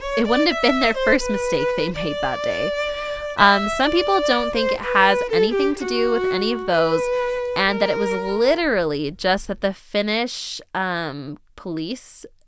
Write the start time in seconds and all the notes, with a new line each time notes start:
0.00 C#5
0.25 D5
0.49 E5
0.94 C5
1.19 B4
1.94 D5
3.37 E5
3.82 D5
4.54 C5
4.82 B4
5.29 A4
5.51 G4
5.79 F#4
6.71 B4
7.65 A#4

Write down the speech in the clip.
it wouldn't have been their first mistake they made that day. Um, some people don't think it has anything to do with any of those, and that it was literally just that the Finnish um, police